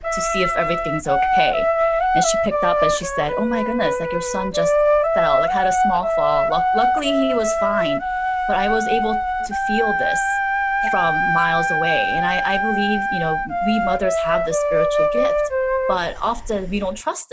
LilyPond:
\new Staff \with { instrumentName = "flute" } { \time 4/4 \tempo 4 = 120 e''2 fis''4 e''4 | fis''8 e''8 d''4 cis''8 b'4.~ | b'4 d''4 e''4 fis''4 | e''4 fis''4 e''2 |
fis''2. g''4~ | g''1~ | g''2. f''4 | e''4 d''2 c''4 | }